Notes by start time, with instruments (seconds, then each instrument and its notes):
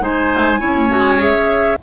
0.00 bassoon G#3, clarinet D#4, oboe C5, flute G#5
0.58 bassoon C#4, clarinet E4, oboe C#5
0.89 clarinet F#4
1.18 clarinet G#4, flute E5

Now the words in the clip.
of my